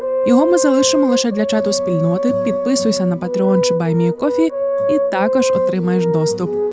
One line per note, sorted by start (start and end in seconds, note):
0.00 1.28 C5
1.29 3.20 C#5
3.21 3.84 B4
3.84 4.15 A#4
4.17 4.49 B4
4.49 5.12 C#5
5.12 5.76 C5
5.76 6.40 A#4
6.41 6.72 G#4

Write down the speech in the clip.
Його ми залишимо лише для чату спільноти. Підписуйся на Patreon чи BuyMeACoffee і також отримаєш доступ.